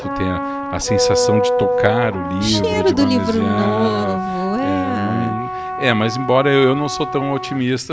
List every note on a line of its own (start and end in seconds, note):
0.00 0.84 C#4
0.84 2.10 B3
2.13 2.51 C#4
2.51 2.93 D#4
2.95 3.38 E4
3.38 7.61 F#4